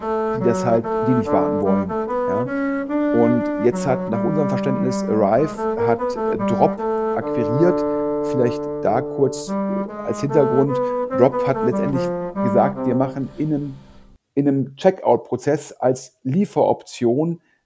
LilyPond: \new Staff \with { instrumentName = "bassoon" } { \time 4/4 \tempo 4 = 146 a4 fis4 a4 d4 | g8 a8 b4 cis'4 d'4~ | d'4 fis4 g2~ | g4 gis8 a8 ais8 b8 a8 g8~ |
g8 a4 d2~ d8~ | d2. g4 | gis4 a4 b4 c'8 b8 | a8 g8 f4 g4 c4 | }